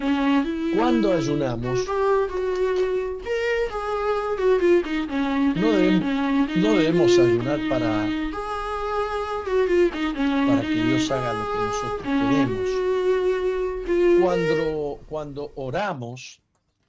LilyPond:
\new Staff \with { instrumentName = "viola" } { \time 4/4 \tempo 4 = 130 cis'4 e'2~ e'8 fis'8 | g'4 fis'2 ais'4 | gis'4. fis'8 f'8 dis'8 cis'4 | dis'4 cis'4 dis'4 f'4 |
dis'2 gis'2~ | gis'8 fis'8 f'8 dis'8 cis'4 dis'4 | gis'2 cis'4 fis'4~ | fis'2 f'4 ais'4 | }